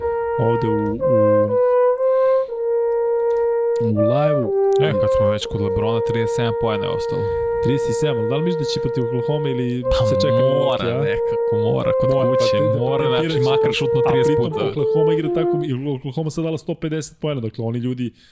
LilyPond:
\new Staff \with { instrumentName = "horn" } { \time 4/4 \tempo 4 = 122 ais'2 c''4 b'4 | c''4 ais'2. | d''4 g'4 c''4 ais'4~ | ais'1~ |
ais'1 | c''2 ais'2 | c''2 ais'4 a'4 | ais'4. a'16 g'16 a'4 f'4 | }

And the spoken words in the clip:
ovde u, u u live-u. E, kad smo već kod Lebrona, 37 pojene je ostalo. 37, ali da li misliš da će protiv Oklahoma ili Pa se čeka mora Milwaukee, a? nekako, mora kod Mora, kuće, te- mora, tempiraće, znači makar pa- šutno A 30 pritom puta. Oklahoma igra tako, i Oklahoma sad dala 150 pojena, dakle oni ljudi